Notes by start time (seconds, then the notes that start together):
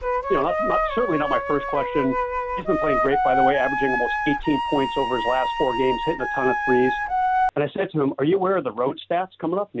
0.01 B4
0.22 C#5
0.46 D#5
0.89 C#5
1.74 B4
2.64 D#5
3.09 F#5
3.51 G#5
4.43 A#5
6.19 G#5
7.08 F#5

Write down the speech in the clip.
You know, not, not certainly not my first question. He's been playing great, by the way, averaging almost 18 points over his last four games, hitting a ton of threes. And I said to him, "Are you aware of the road stats coming up?" And